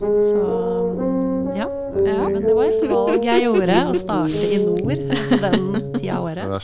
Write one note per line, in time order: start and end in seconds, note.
0.00 0.47 G#3
0.47 0.96 A#3
0.97 1.44 C4
1.44 1.93 C#4
1.94 2.42 G3
2.42 2.90 A3
2.90 3.62 A#3
3.64 3.87 F3
3.87 4.09 F#3
4.09 4.32 D#3
4.32 4.80 G#3
4.83 6.28 C#3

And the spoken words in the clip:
Ja. Så mm, ja. Ja, Men det var et valg jeg gjorde, å starte i nord på den tida av Det året.